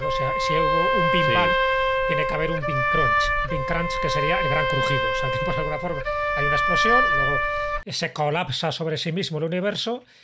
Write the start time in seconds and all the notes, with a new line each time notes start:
0.00 C5
2.61 D5
3.48 C5
6.04 D5